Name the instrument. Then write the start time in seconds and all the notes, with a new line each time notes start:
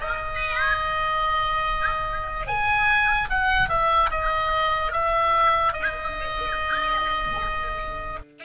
oboe
0.00 D#5
2.47 G#5
3.30 F#5
3.69 E5
4.10 D#5
4.92 E5
5.72 D#5